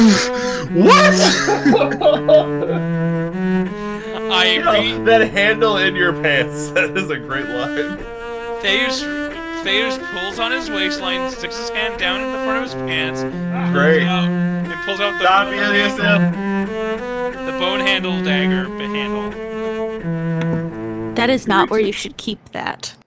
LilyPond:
\new Staff \with { instrumentName = "cello" } { \time 4/4 \tempo 4 = 90 b4 fis4 cis4 d4 | e4 fis8 gis8 a4 a,4 | d2. d'4 | ais4 c'8 d'8 e'8 c'8 f'8 e'8 |
d'8 c'8 ais4 c'4 c4 | f2 f'4 c'4 | f8 g8 a8 b8 c'4 fis4 | gis4 a4 e4 a,4 | }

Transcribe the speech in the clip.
what? I Yo, re- that handle in your pants. That is a great line. Theus Theus pulls on his waistline, sticks his hand down in the front of his pants, pulls Great. out, and pulls out the Stop bone handle, him. the bone handle dagger handle. That is not where you should keep that.